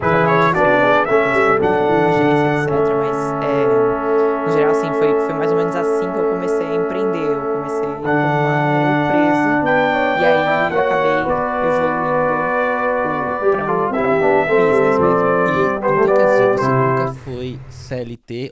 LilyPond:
<<
  \new Staff \with { instrumentName = "trumpet" } { \time 4/4 \tempo 4 = 112 b'8 cis''8 d''4 e''4 fis''4~ | fis''4 e''2.~ | e''1~ | e''2. fis''4~ |
fis''2 g''2 | fis''4 d''2.~ | d''2 e''2 | d''4. c''8 d''4 c''4 | }
  \new Staff \with { instrumentName = "horn" } { \time 4/4 gis'4 fis'8 gis'8 a'2~ | a'1~ | a'1~ | a'1~ |
a'2 b'8 cis''8 d''4 | cis''4 b'2.~ | b'4. a'8 g'4 a'4~ | a'4 g'2. | }
  \new Staff \with { instrumentName = "trombone" } { \time 4/4 e'4 d'4 cis'4 d'4~ | d'4 cis'2.~ | cis'1~ | cis'2. d'4~ |
d'2. b8 e'8 | fis'1~ | fis'4 g'8 f'8 e'8 d'8 c'4~ | c'4. b16 a16 b4 e'4 | }
  \new Staff \with { instrumentName = "tuba" } { \time 4/4 e4 b4 a8 g8 fis8 e8 | d4 a2.~ | a1~ | a2. d4~ |
d4 d'4 b2 | ais4 b2.~ | b4 g4 c'8 b8 a8 g8 | f4 g2 c4 | }
>>